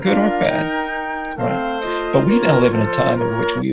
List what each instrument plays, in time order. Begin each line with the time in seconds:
0.00 bassoon D4, clarinet F4, oboe A#4, flute F5
0.47 clarinet D#4, bassoon D#4, flute G5
1.35 bassoon A3, clarinet C4, oboe C5, flute F5
1.80 clarinet F4, flute D#5
2.26 bassoon A#3, oboe A#4, flute C#5
2.72 bassoon F3, oboe A4, flute C5
3.15 bassoon A#3, oboe A#4, flute C#5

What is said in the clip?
good or bad, right? But we now live in a time in which we